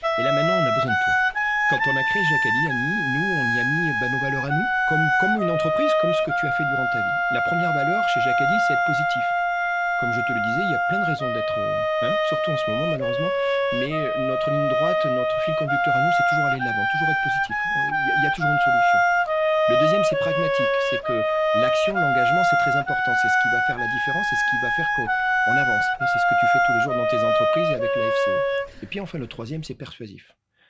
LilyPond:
\new Staff \with { instrumentName = "clarinet" } { \time 4/4 \tempo 4 = 67 e''4 fis''8 gis''8 a''4 gis''4~ | gis''4 fis''4 dis''4 f''4~ | f''1~ | f''8 dis''2 cis''4 dis''8~ |
dis''4. f''4 g''4 gis''8 | g''8 f''4 dis''4 cis''4 dis''8~ | dis''8 f''4 fis''4 gis''4. | fis''4 f''4 dis''4 cis''4 | }